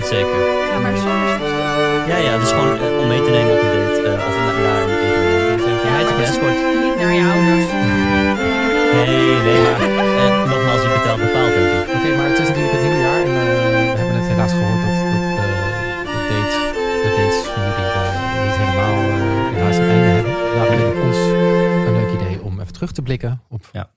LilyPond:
<<
  \new Staff \with { instrumentName = "violin" } { \time 4/4 \tempo 4 = 86 d''4. e''8 fis''4 e''4 | d''2 e''4 f''4 | g''2 a''4 g''4 | f''4 e''4 d''4 e''4 |
f''4 g''4 a''4 g''4 | a''2. ais''4 | a''4 g''2. | f''4 d''4 c''2 | }
  \new Staff \with { instrumentName = "violin" } { \time 4/4 b'4. cis''8 d''4 cis''4 | a'2 ais'8 a'4. | d''4 c''2~ c''8 b'8 | a'4 g'8 a'8 b'4 c''4 |
a'4 c''2.~ | c''2. d''4 | a'4 d''4 c''4. ais'8 | a'4 ais'4 a'2 | }
  \new Staff \with { instrumentName = "viola" } { \time 4/4 fis'4 g'4 a'4. g'8 | f'2 g'4 f'4~ | f'4 e'4 f'8 e'8 d'4 | c'8 d'8 e'8 f'8 g'2 |
f'4 e'4 f'4. e'8 | f'1~ | f'2. e'4 | f'1 | }
  \new Staff \with { instrumentName = "cello" } { \time 4/4 b4 g4 d4 a,4 | d4 d'4 cis'4 d'8 a8 | ais4 c'4 f4 g4 | a8 b8 c'4 g4 c'4 |
d'4 c'8 ais8 a8 ais8 c'4 | f2 f'4 d'4 | c'4 ais4 c'4 c4 | f4 ais4 f2 | }
>>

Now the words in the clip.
niet zeker. Ja, maar zonder seks, toch? Of... Ja, ja, dus gewoon eh, om mee te nemen op een date eh, of na- naar een evenement of iets dergelijks. Mij heet het dus gewoon escort. niet naar je ouders. Nee, nee, maar eh, nogmaals, die betaalt bepaalt, denk ik. Oké, maar het is natuurlijk het nieuwe jaar. En eh, we hebben net helaas gehoord dat, dat de, de date de dates van jullie de, niet helemaal eh, helaas een einde hebben. Daarom leek het ons een leuk idee om even terug te blikken op Ja.